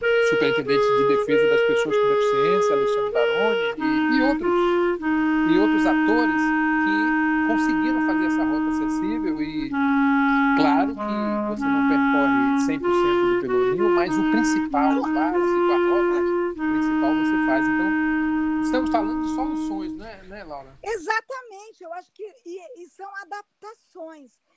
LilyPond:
\new Staff \with { instrumentName = "clarinet" } { \time 4/4 \tempo 4 = 96 ais'4 gis'4 ais'4 gis'4~ | gis'4 ais'4 dis'4 f'4 | dis'1~ | dis'2.~ dis'8 cis'8~ |
cis'4. gis4 cis'4.~ | cis'8 f'4 fis'8 f'8 dis'4 cis'8 | dis'8 f'2 dis'4.~ | dis'1 | }